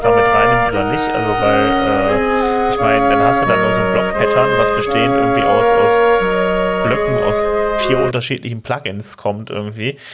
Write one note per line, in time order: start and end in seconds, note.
0.00 0.70 A#3
0.00 2.05 A#4
0.00 0.72 D5
0.00 0.69 F5
0.71 1.39 D#4
0.71 2.76 D#5
0.71 2.08 F#5
1.39 2.06 C#4
2.05 2.75 C4
2.05 3.43 G#4
2.05 2.40 G#5
2.40 2.75 F#5
2.76 3.45 C#4
2.76 4.13 C#5
2.76 3.45 F5
3.45 4.13 F#3
3.45 4.14 A#4
3.45 4.83 D#5
4.13 4.82 G#3
4.13 5.53 G#4
4.13 4.82 C5
4.84 5.49 C#4
4.84 7.43 C#5
4.84 6.22 F5
5.49 6.18 A#3
5.55 6.89 A#4
6.19 6.88 F#3
6.19 8.11 D#5
6.88 8.09 G#3
6.88 7.76 G#4
7.43 8.11 C5
7.79 8.11 F#4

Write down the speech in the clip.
damit reinnimmt oder nicht. Also, weil, äh, ich meine, dann hast du dann nur so ein Block-Pattern, was bestehend irgendwie aus, aus Blöcken, aus vier unterschiedlichen Plugins kommt irgendwie,